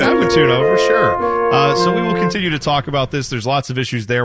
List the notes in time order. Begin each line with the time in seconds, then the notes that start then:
0.00 C4 F4 A#4 C#5
0.29 A#3
0.56 A3 F4 C5 D#5
1.19 A#3 A#4 C#5
1.75 F3 C5
2.06 A4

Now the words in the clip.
I would tune over, sure. Uh, so we will continue to talk about this. There's lots of issues there.